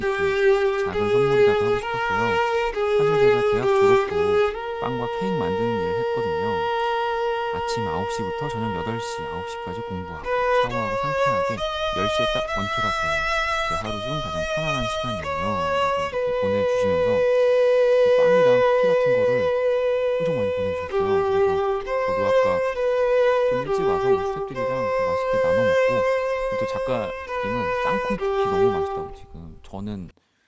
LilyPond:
\new Staff \with { instrumentName = "violin" } { \time 4/4 \tempo 4 = 66 g'4 gis'4 ais'4 gis'4 | g'8 gis'8 ais'2.~ | ais'2.~ ais'16 b'8 cis''16~ | cis''8. dis''4 e''4. dis''8.~ |
dis''8. cis''4 b'2~ b'16~ | b'2. g'4 | c''4 b'4 g'4 c''4~ | c''2 b'4 g'4 | }